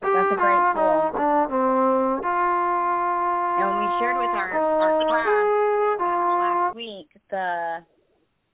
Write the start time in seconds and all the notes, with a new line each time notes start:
0.03 G4
0.38 F4
0.75 D#4
1.17 D4
1.49 C4
2.23 F4
4.52 D#4
5.25 G#4
5.98 F4